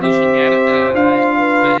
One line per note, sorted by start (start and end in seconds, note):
0.00 0.90 C4
0.00 0.92 G4
0.00 1.35 C5
0.00 0.91 E5
0.93 1.78 D4
0.93 1.78 F4
0.93 1.78 F5
1.37 1.78 B4